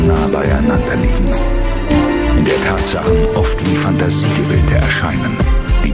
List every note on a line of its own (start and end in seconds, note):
0.00 0.61 G3
0.63 1.23 B3
1.23 1.83 C#4
1.86 2.44 D4
2.44 3.02 G3
3.02 3.62 A3
3.62 4.83 D3